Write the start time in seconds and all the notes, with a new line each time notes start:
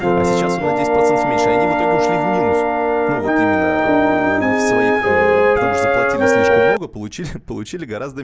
0.00 F3 C4 A4 F5
0.59 A#3 D4 A#4
3.23 D#4 G5
3.85 D4
4.40 C4 G#4 G#5
5.02 G#3 G#4 C5
5.56 C#4 C#5 F5
6.17 C4 A#4 G5
6.48 A#3